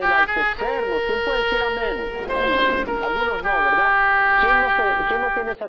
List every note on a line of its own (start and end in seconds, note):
0.01 0.26 G4
0.26 0.55 G#4
0.58 2.28 A#4
2.28 2.85 C5
2.86 3.43 A#4
3.43 5.55 G4